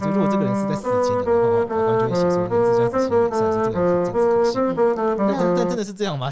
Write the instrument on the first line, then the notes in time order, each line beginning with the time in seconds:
bassoon
0.00 G3
0.82 B3
1.24 A#3
1.68 A3
2.09 F3
2.49 A#3
2.92 C4
3.09 A#3
3.29 A3
3.73 F3
4.12 A#3
4.53 C4
4.76 A#3
4.95 A3
5.17 G3
5.35 F3